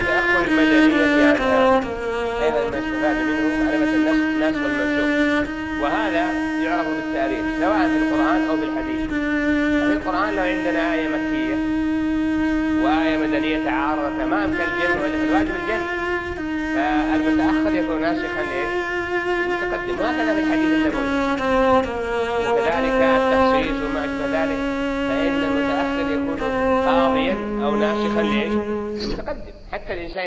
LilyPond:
\new Staff \with { instrumentName = "cello" } { \time 4/4 \tempo 4 = 66 f'8 dis'8 d'8 c'8 ais4 dis'4~ | dis'4 d'4 dis'2~ | dis'2 d'4 dis'4~ | dis'1 |
f'8 dis'8 f'4 dis'2 | f'2 dis'4 cis'8 c'8 | ais4 c'4 cis'2~ | cis'4 c'4 gis2 | }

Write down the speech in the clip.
لتأخر المدنية عنها. أيضا ما يستفاد منه معرفة النسخ ناسخ والمنسوخ. وهذا يعرف بالتاريخ سواء في القرآن أو في الحديث. ففي القرآن لو عندنا آية مكية وآية مدنية تعارضتا ما أمكن الجمع وإلا فالواجب الجمع. فالمتأخر يكون ناسخا ليش؟ المتقدم وهكذا في الحديث النبوي. وكذلك التخصيص وما أشبه ذلك. فإن المتأخر يكون قاضيا أو ناسخا ليش؟ المتقدم حتى الإنسان